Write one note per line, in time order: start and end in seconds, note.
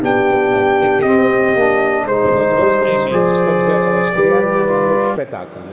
0.00 1.04 B3
0.00 1.05 D4
0.00 2.05 G4
0.00 1.02 G5
1.02 1.54 C4
1.02 1.56 C4
1.02 2.05 D#5
1.54 2.04 A#3
1.54 2.10 D4
2.04 2.56 G#3
2.04 4.11 C5
2.04 3.10 C5
2.10 3.11 D#4
2.59 3.10 G3
3.10 4.13 F3
3.10 4.14 G#4
3.10 5.17 D5
4.13 5.17 G3
4.13 4.66 G4
4.13 5.16 B4
4.67 5.17 F4